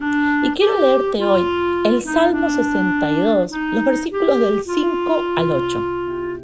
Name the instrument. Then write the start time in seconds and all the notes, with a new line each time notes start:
clarinet
0.00 D4
0.58 G4
1.17 F4
2.03 D#4
2.31 D4
3.48 D#4
4.10 G4
4.65 F4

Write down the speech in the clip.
Y quiero leerte hoy el Salmo 62, los versículos del 5 al 8.